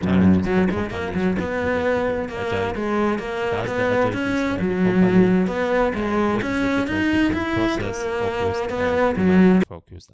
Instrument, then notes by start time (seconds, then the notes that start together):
cello
0.01 F#2
0.45 F#3
0.70 G#3
0.90 A#3
1.14 F#3
1.39 B3
2.29 A#3
2.75 G#3
3.18 A#3
3.66 B3
4.12 C#4
4.59 F#3
5.47 B3
5.94 G#3
6.42 C#4
6.87 D#4
7.33 E4
7.80 A#3
8.69 B3
9.16 F#3